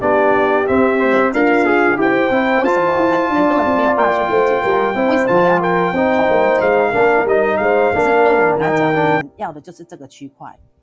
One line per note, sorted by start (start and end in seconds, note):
0.00 0.67 B3
0.00 0.66 D4
0.00 1.32 G4
0.00 0.66 D5
0.66 0.99 C4
0.66 1.33 C4
0.66 1.33 E5
0.99 1.32 C5
1.33 1.96 D4
1.33 1.99 F4
1.33 1.65 A#4
1.33 1.99 F5
1.65 1.96 G#4
1.96 2.29 E4
1.96 2.29 G4
1.96 3.31 C5
1.96 2.64 G5
2.30 2.63 C4
2.30 2.64 E4
2.63 2.96 F4
2.63 4.94 F4
2.63 3.96 A5
2.97 3.29 E4
3.29 3.62 D4
3.29 4.30 D5
3.65 3.96 C4
3.96 4.29 A#3
3.96 5.27 G5
4.29 4.62 A3
4.29 4.61 C5
4.61 4.94 G3
4.61 4.94 A#4
4.94 5.27 C4
4.94 5.27 E4
4.94 5.60 C5
5.27 5.92 F3
5.27 5.93 F4
5.27 5.59 A5
5.60 5.93 A#4
5.60 6.61 G5
5.92 6.25 C4
5.92 6.93 D#4
5.92 6.90 C5
6.29 6.61 A#3
6.61 6.94 G#3
6.61 7.27 F5
6.90 7.25 A#3
6.90 7.26 D4
6.90 7.56 A#4
7.25 7.58 G3
7.25 7.93 D#4
7.25 7.57 D#5
7.57 7.91 G#3
7.57 7.94 C5
7.57 8.56 F5
7.92 8.55 A#3
7.92 8.59 D4
7.92 9.21 A#4
8.55 9.21 D#3
8.55 8.93 D#4
8.55 9.21 G5
8.93 9.21 D4